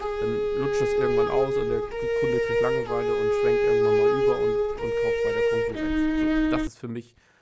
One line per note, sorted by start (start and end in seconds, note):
0.00 1.90 G#4
1.91 2.86 A#4
2.86 4.77 G#4
4.77 5.73 A#4
5.74 6.67 D#4